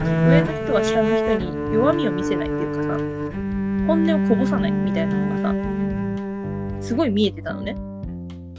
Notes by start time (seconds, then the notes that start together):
0.00 E3
0.46 A3
1.42 D3
3.32 G3